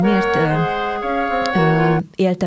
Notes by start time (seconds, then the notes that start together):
0.00 A#3 A#4 C#5 F#5
0.49 G#3 G#4 C5
1.01 C#4 C#5 F5
1.29 C4
1.50 A#3 F#4 F#5
1.75 F4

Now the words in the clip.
miért élte